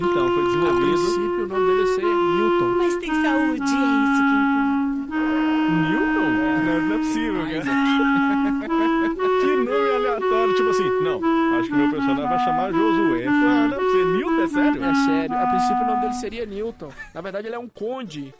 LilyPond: \new Staff \with { instrumentName = "clarinet" } { \time 4/4 \tempo 4 = 118 f'2. fis'4 | f'2 dis'4 cis'4~ | cis'2 dis'2~ | dis'2. cis'4~ |
cis'4 e'4 fis'4 gis'4 | fis'2 e'4 d'8 cis'8 | b4 e'4 d'4 fis'4 | e'8 d'8 cis'4 b2 | }